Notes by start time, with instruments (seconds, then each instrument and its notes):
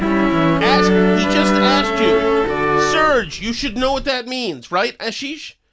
0.00 cello G3 C#4, violin E4, oboe E5
0.32 cello E3
0.59 cello F#3 D4, violin A4, oboe D5
0.94 oboe E5
1.22 cello G3, violin B4
1.80 cello A3 C#4, violin A4
2.46 cello D3 F#4, oboe D5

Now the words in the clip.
Ask. He just asked you, surge. You should know what that means, right, Ashish?